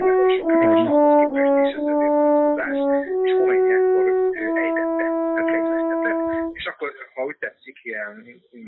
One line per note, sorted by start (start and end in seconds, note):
0.00 0.42 F#4
0.43 0.86 E4
0.86 1.29 D4
1.29 1.72 C#4
1.75 2.63 D4
2.64 3.06 C#4
3.06 4.35 F#4
4.35 6.54 E4